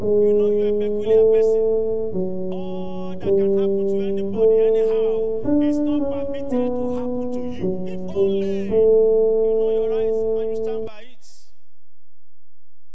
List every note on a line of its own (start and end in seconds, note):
0.00 1.04 G#3
1.04 2.12 A3
2.12 3.21 F#3
3.24 4.33 G3
4.34 5.43 A3
5.44 5.98 D4
5.98 6.50 C#4
6.50 7.59 B3
7.61 8.14 F#3
8.14 8.68 G3
8.69 10.87 A3